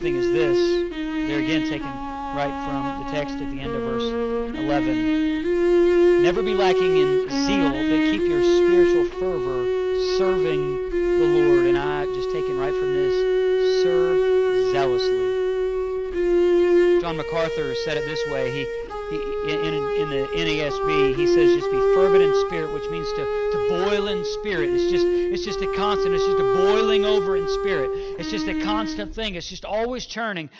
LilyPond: \new Staff \with { instrumentName = "viola" } { \time 4/4 \tempo 4 = 66 f'4 dis'4 cis'2 | ais4 dis'4 f'4 fis'4 | cis'8 dis'8 f'4 fis'2 | f'4 fis'2.~ |
fis'4.~ fis'16 f'4 ais'4~ ais'16~ | ais'8. gis'2 g'8 f'8 g'16~ | g'8. gis'2~ gis'16 f'4 | g'2. dis'4 | }